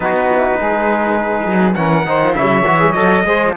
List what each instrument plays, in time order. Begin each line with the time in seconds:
0.00 cello B3, trombone D#4, saxophone F#4, trumpet B4
0.58 cello G#3, saxophone G#4
1.45 cello F#3
1.74 cello E3, trombone C#4, saxophone A#4, trumpet F#5
2.05 cello D#3, trombone D#4, saxophone C5
2.33 cello C#3, trombone E4, saxophone C#5, trumpet E5
2.65 cello E3, trombone F#4
2.78 trombone G#4
2.92 cello F#3, trombone A4, trumpet D#5
3.24 cello G#3, trombone G#4, saxophone C5